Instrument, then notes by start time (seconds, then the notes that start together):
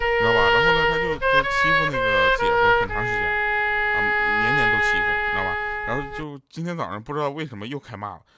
oboe
0.00 A#4
1.21 C5
1.42 C#5
1.92 C5
2.38 A#4
2.89 G#4